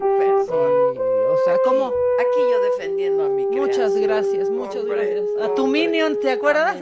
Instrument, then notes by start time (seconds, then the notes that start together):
horn
0.00 G4
0.47 B4
0.96 C5
1.86 B4
2.80 G4
4.69 G#4